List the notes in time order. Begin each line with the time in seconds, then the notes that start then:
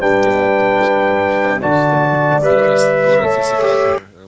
0.00 G3 D4 B4 G5
1.61 D3 F#4 D5 A5
2.41 G3 B4 E5
3.03 B4
3.22 A3 A4 C#5
3.61 G4